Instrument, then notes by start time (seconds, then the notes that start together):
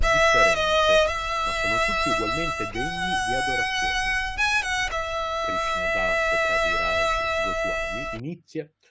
violin
0.02 E5
0.55 D#5
1.07 E5
2.74 F#5
4.37 G#5
4.62 F#5
4.91 E5